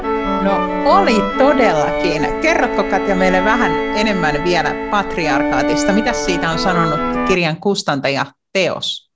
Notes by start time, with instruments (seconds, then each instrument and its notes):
0.00 bassoon A3, viola C#4, flute A4, oboe E5
0.23 bassoon G3
0.41 bassoon F#3, viola D4
0.48 oboe D5
0.68 oboe E5
0.87 bassoon G3, flute B4
1.30 bassoon A3, viola C#4, flute A4
1.73 bassoon D3, viola D4, oboe F#5
2.16 bassoon A3, viola C#4, oboe E5
5.19 bassoon D4, viola D4, oboe F#5
6.04 bassoon D3
6.24 viola C#4
6.49 bassoon E3, viola B3, oboe E5
6.71 viola A3
6.94 viola B3, flute G#4
7.13 oboe D5